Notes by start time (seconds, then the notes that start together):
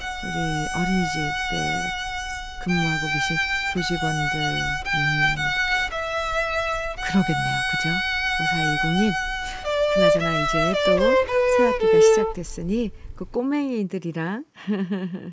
0.00 F#5
2.67 G5
3.76 F#5
4.84 G5
5.36 F#5
5.91 E5
6.96 F#5
9.64 D5
10.19 E5
10.73 D5
10.98 C5
11.27 B4
11.79 A4